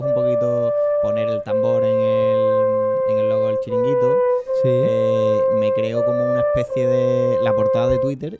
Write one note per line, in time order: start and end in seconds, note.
0.00 1.47 D5
1.47 3.68 C5
3.68 4.42 B4
4.46 5.93 C5
5.93 6.67 D5
6.68 8.15 C5